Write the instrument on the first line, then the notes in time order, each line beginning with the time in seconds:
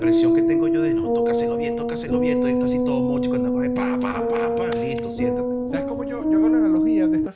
tuba
0.00 E4
1.03 A#3
2.09 B3
4.13 A#3
5.18 B3
5.69 C#4
6.20 D#4